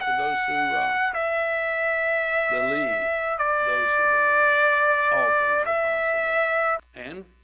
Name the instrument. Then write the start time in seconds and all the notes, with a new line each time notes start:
trumpet
0.00 F#5
1.14 E5
3.38 D5
5.65 E5